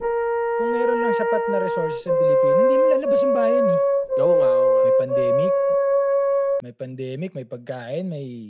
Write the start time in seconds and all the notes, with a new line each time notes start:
0.00 A#4
2.06 C5
3.03 C#5
4.09 C5
5.08 C#5